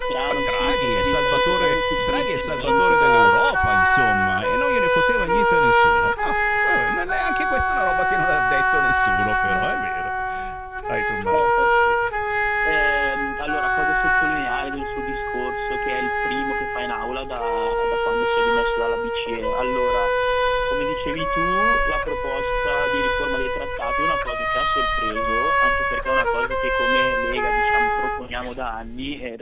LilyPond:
\new Staff \with { instrumentName = "oboe" } { \time 4/4 \tempo 4 = 68 b'2. ais'4 | fis'4 b'4 ais'4 gis'4 | fis'1~ | fis'16 gis'8 ais'4 gis'4. fis'8.~ |
fis'8. gis'2. ais'16~ | ais'2 b'2 | cis''4 b'2 cis''8 dis''8~ | dis''8 cis''4 c''16 ais'16 c''4 gis'4 | }